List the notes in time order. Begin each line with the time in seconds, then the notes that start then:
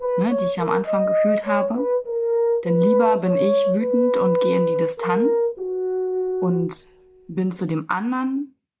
0.00 B4
0.28 C#5
0.59 A#4
0.84 D#5
1.44 C#5
1.75 B4
2.05 A#4
2.64 B4
3.22 C#5
3.79 B4
4.97 A#4
5.57 F#4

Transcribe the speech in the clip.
ne, die ich am Anfang gefühlt habe. Denn lieber bin ich wütend und gehe in die Distanz und bin zu dem anderen